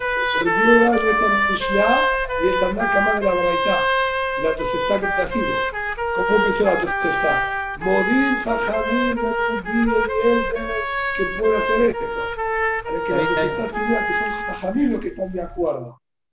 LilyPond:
\new Staff \with { instrumentName = "oboe" } { \time 4/4 \tempo 4 = 131 b'4 a'4 d''4. c''8~ | c''4 b'4 g'4 c''4~ | c''2 b'4 g'8 c''8~ | c''8 gis'8 ais'4. gis'8 g'4~ |
g'4 gis'4. ais'8 c''4 | ais'4 gis'8 ais'8 c''4 cis''4~ | cis''4 c''4 ais'4 a'4 | ais'2 gis'2 | }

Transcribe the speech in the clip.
Rabiudá es nuestra Mishnah y el Tanakh más de la Baraitá, la Tosefta que trajimos. ¿Cómo empezó la Tosefta? Modim, Jajamim, Rabbi Eliezer, que puede hacer esto. Ahora que la Tosefta figura que son Jajamim los que están de acuerdo.